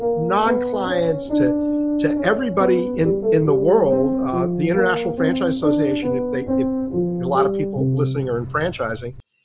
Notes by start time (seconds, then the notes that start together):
0.00 A#3
0.44 B3
0.85 C#4
1.29 D4
2.16 C#4
2.58 B3
3.03 G3
3.22 A3
3.45 G3
3.90 C4
4.31 F3
4.74 A#3
5.17 C4
5.62 D4
6.02 B3
6.47 C4
6.92 F3
7.33 G3
7.74 C3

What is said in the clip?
non clients, to to everybody in in the world. Uh, the International Franchise Association, if they if a lot of people listening are in franchising,